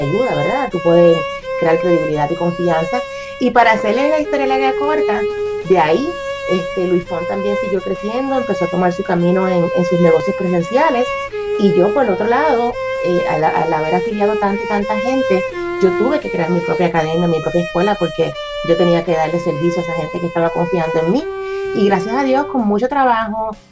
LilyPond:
\new Staff \with { instrumentName = "violin" } { \time 4/4 \tempo 4 = 85 c''4 cis''4 c''4 cis''4~ | cis''4 c''4 gis'2 | cis''2 c''4 cis''4~ | cis''4 c''2 cis''4 |
gis'4 ais'4 c''4 ais'4 | gis'8 ais'8 c''4 f'4 ais'4 | dis''2 d''4 c''4~ | c''4 b'4 g'2 | }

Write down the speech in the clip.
ayuda, ¿verdad? Tú puedes crear credibilidad y confianza. Y para hacerle la historia larga corta, de ahí este, Luis Font también siguió creciendo, empezó a tomar su camino en, en sus negocios presenciales y yo, por el otro lado, eh, al, haber afiliado tanta y tanta gente, yo tuve que crear mi propia academia, mi propia escuela, porque yo tenía que darle servicio a esa gente que estaba confiando en mí. Y gracias a Dios, con mucho trabajo,